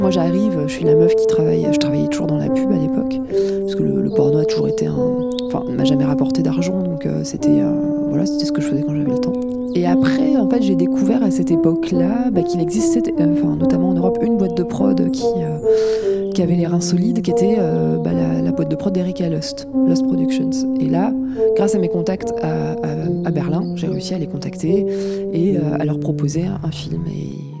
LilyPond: \new Staff \with { instrumentName = "tuba" } { \time 4/4 \tempo 4 = 73 c'4 a4 d'4 c'4 | g4 a4 b4 c'4 | cis'4 d'2 b4 | c'2 e'8 c'8 f'8 e'8 |
d'8 c'8 ais4 c'8 ais8 a8 g8 | f4 ais4 c'8 cis'4. | c'2 a4 ais4 | f4 fis4 g4 d4 | }